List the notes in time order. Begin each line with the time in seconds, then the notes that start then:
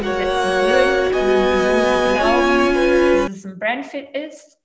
0.00 A#3 F#4 C#5 F#5
1.11 B3 D#5 G#5
2.18 C#4 F4 C#5
2.74 B4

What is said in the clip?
umsetzen würden und wieso sie glauben, dass es ein Brandfit ist.